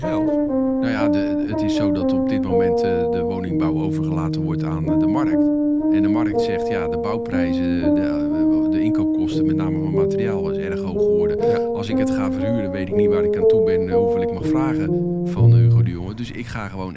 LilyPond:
\new Staff \with { instrumentName = "tuba" } { \time 4/4 \tempo 4 = 121 dis'8 d'8 c'4 d'4 dis'8 d'8 | c'4 ais2 dis4~ | dis4.~ dis16 dis'4 d'4 dis'16~ | dis'8. ais2 c'4 d'16~ |
d'8. dis'2 dis4~ dis16 | g2 gis4 ais4 | c'4 cis'4 gis4 a4 | ais4 dis4 f4 ais,4 | }